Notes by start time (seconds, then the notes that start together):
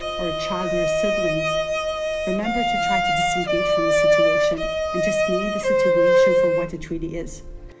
0.00 D#5
2.44 F5
3.46 D5
4.57 D#5
5.62 C5